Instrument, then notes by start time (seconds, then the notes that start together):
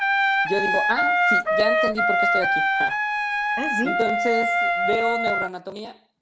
trumpet
0.00 G5
0.46 G#5
0.96 F5
1.46 D#5
1.97 F5
2.42 G5
2.89 G#5
3.86 F5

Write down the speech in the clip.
yo digo, ah, sí, ya entendí por qué estoy aquí. Ah, sí. Entonces veo neuroanatomía,